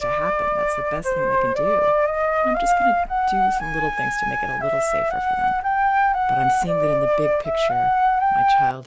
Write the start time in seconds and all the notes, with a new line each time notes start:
0.00 D5
1.04 C5
1.55 D5
2.06 D#5
2.54 F5
3.08 F#5
3.59 G#5
4.61 E5
5.10 F#5
5.63 G5
6.13 F#5
6.66 D5
7.44 E5
7.69 F#5
8.20 G5